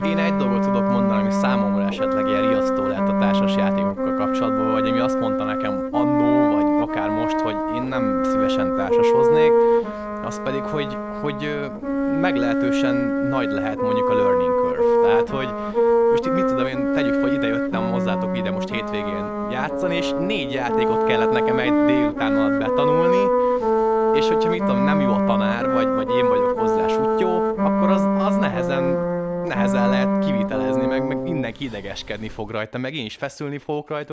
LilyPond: \new Staff \with { instrumentName = "bassoon" } { \time 4/4 \tempo 4 = 61 g2 c'4 g4 | c'2 d'4 dis'4 | c'4 ais4 gis2 | cis'2 b4 ais8 gis8 |
ais8 c'8 cis'4 fis4 gis4 | cis4 a4 d'8 cis'8 b4 | a4 g4 c'8 b8 a4 | g4 f4 g4 c4 | }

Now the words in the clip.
Én egy dolgot tudok mondani, ami számomra esetleg ilyen riasztó lehet a társasjátékokkal kapcsolatban, vagy ami azt mondta nekem annó, vagy akár most, hogy én nem szívesen társasoznék, az pedig, hogy, hogy meglehetősen nagy lehet mondjuk a learning curve. Tehát, hogy most mit tudom én, tegyük fel, ide jöttem hozzátok ide most hétvégén játszani, és négy játékot kellett nekem egy délután alatt betanulni, és hogyha mit tudom, nem jó a tanár, vagy, vagy én vagyok hozzá sutyó, akkor az, az nehezen nehezen lehet kivitelezni, meg, meg mindenki idegeskedni fog rajta, meg én is feszülni fogok rajta,